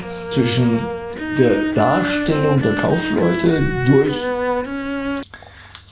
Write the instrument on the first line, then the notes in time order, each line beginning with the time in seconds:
cello
0.00 A#3
1.18 D#4
1.74 D4
2.30 C4
2.61 D4
2.89 D#4
3.20 E4
3.48 F#4
4.08 B3
4.65 C#4